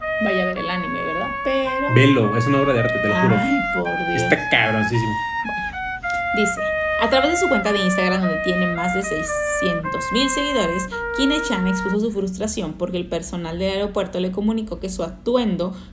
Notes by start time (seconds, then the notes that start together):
0.00 D#5
0.55 C#5
1.65 C5
2.22 C#5
2.75 D#5
3.28 F5
3.84 G5
4.36 G#5
4.92 A#5
5.44 G#5
5.72 F#5
6.02 F5
6.56 D#5
7.11 F5
7.64 D5
8.22 D#5
8.75 F5
9.03 D#5
9.27 D5
9.84 C5
10.91 A#4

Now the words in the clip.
vaya a ver el anime, ¿verdad? Pero. Velo, es una obra de arte, te lo juro. Ay, por Dios. Está cabroncísimo. Bueno, dice. A través de su cuenta de Instagram, donde tiene más de 600 mil seguidores, Kine-chan expuso su frustración porque el personal del aeropuerto le comunicó que su atuendo